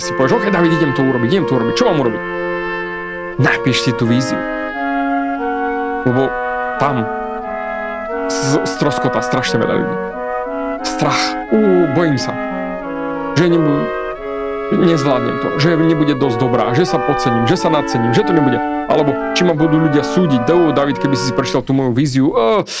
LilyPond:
<<
  \new Staff \with { instrumentName = "flute" } { \time 4/4 \tempo 4 = 89 c''2 cis''4 c''4~ | c''4 cis''4 dis''4 f''4 | fis''4 dis''2 e''4~ | e''4 dis''4 cis''4 dis''8 e''8 |
fis''4 e''4 dis''4 cis''4 | dis''4 e''2. | fis''4 g''4 a''8 g''8 fis''4 | e''4 d''2 cis''4 | }
  \new Staff \with { instrumentName = "oboe" } { \time 4/4 a'2 ais'4 a'4~ | a'4 ais'4 gis'2 | fis'2. gis'4 | fis'1 |
gis'2.~ gis'8 ais'8 | c''4 cis''2.~ | cis''4 d''4 a'2~ | a'8 g'8 fis'4 b'4 ais'4 | }
  \new Staff \with { instrumentName = "clarinet" } { \time 4/4 f'1~ | f'2 dis'4 cis'4~ | cis'4 b2. | cis'4 b4 fis4 b8 cis'8 |
dis'4 cis'4 c'4 cis'4 | fis'4 gis'2. | fis'2 e'4 d'4 | cis'4 d'8 cis'8 b4 fis'4 | }
  \new Staff \with { instrumentName = "bassoon" } { \time 4/4 f2 ais4 f4~ | f4 ais4 c'4 cis'4 | ais4 b4 a4 gis4 | ais4 b4 ais4 b4 |
c'4 cis'4 gis8 fis8 e4 | dis4 cis4 cis'4 b4 | ais4 b4 cis'4 d'4 | a4 b8 a8 gis4 fis4 | }
>>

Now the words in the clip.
si povieš, OK, David, idem to urobiť, idem to urobiť, čo mám urobiť? Napíš si tú víziu. Lebo tam stroskota strašne veľa ľudí. Strach. Ú, bojím sa. Že nebu- nezvládnem to. Že nebude dosť dobrá. Že sa podcením. Že sa nadcením. Že to nebude. Alebo či ma budú ľudia súdiť. Dou, David, keby si si prečítal tú moju víziu, uh,